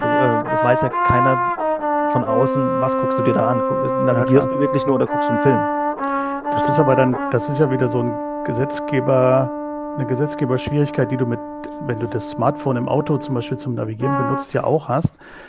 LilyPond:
\new Staff \with { instrumentName = "trombone" } { \time 4/4 \tempo 4 = 133 d'4 dis'4 f'4. dis'8 | d'4 c'2.~ | c'2.~ c'16 d'8.~ | d'4~ d'16 cis'4 d'4. cis'16~ |
cis'16 d'2.~ d'8.~ | d'1~ | d'1~ | d'2. cis'4 | }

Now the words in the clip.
Du, äh, das weiß ja keiner, von außen, was guckst du dir da an? Navigierst ja, du wirklich nur oder guckst du einen Film? Das ist aber dann, das ist ja wieder so ein Gesetzgeber, eine Gesetzgeberschwierigkeit, die du mit, wenn du das Smartphone im Auto zum Beispiel zum Navigieren benutzt, ja auch hast,